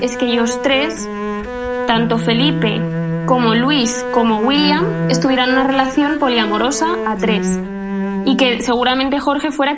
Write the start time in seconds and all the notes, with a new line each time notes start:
0.00 B3
0.72 A3
0.97 G#3
1.44 B3
1.94 E3
3.81 B3
4.30 G#3
4.56 F#3
4.77 E3
5.26 B3
5.70 C4
5.96 D4
6.20 E4
6.68 A3
7.16 F#3
7.63 G3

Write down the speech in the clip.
es que ellos tres, tanto Felipe como Luis como William, estuvieran en una relación poliamorosa a tres. Y que seguramente Jorge fuera